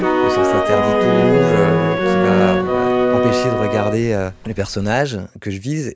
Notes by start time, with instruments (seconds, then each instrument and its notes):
0.00 cello B3, saxophone D#4, violin F#4, clarinet D#5
0.32 cello A#3, saxophone C#4
0.65 saxophone B3, violin G#4
0.71 cello G#3
1.00 cello F#3
1.32 cello E3, clarinet C#5
1.97 cello F#3, saxophone A#3, violin F#4
2.63 cello B2, saxophone B3, clarinet D#5